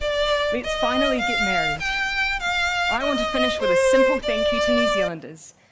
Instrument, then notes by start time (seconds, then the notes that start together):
violin
0.00 D5
0.63 D#5
1.18 F5
1.79 G5
2.39 F5
3.00 D#5
3.59 C5
4.22 D5